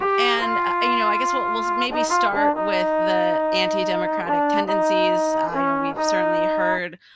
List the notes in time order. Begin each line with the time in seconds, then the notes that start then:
0.00 G4
0.40 F4
1.92 D#4
2.09 F4
2.35 D4
2.56 D#4
4.27 D4
4.67 D#4
5.53 C#4
5.96 D#4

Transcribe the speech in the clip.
and uh, you know, I guess we'll, we'll maybe start with the anti-democratic tendencies. Uh, you know, we've certainly heard